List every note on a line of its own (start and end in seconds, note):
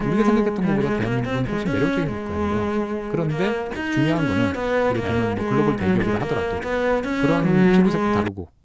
0.00 0.62 G#3
0.63 0.81 G3
0.81 1.02 G#3
1.03 1.24 A#3
1.24 1.45 C4
1.47 1.66 G#3
1.66 2.07 C#4
2.07 3.29 G#3
3.29 3.70 A#3
3.75 4.17 D#4
4.17 4.54 C#4
4.54 4.95 B3
4.95 5.36 A#3
5.38 5.79 G#3
5.79 6.00 F#3
6.02 6.21 G#3
6.21 6.62 A#3
6.63 7.03 B3
7.03 7.43 C#4
7.43 7.85 F#3
7.85 8.26 G#3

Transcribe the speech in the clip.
우리가 생각했던 것보다 대한민국은 훨씬 매력적인 국가예요. 음. 그런데 중요한 거는 이를테면 네. 뭐 글로벌 대기업이라 하더라도 그런 피부색도 다르고